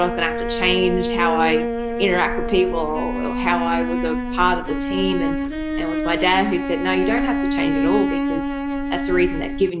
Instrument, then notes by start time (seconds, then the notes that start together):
viola
0.00 A#3
2.95 B3
4.66 C#4
5.50 D#4
6.32 C#4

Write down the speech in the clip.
I was going to have to change how I interact with people or, how I was a part of the team. And, and it was my dad who said, No, you don't have to change at all because that's the reason they've given